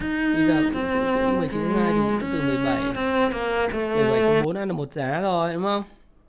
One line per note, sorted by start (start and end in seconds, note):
0.00 0.72 D#4
0.73 1.47 C4
1.51 2.21 G#3
2.21 2.95 C#4
2.95 3.31 C4
3.31 3.68 A#3
3.72 4.44 A3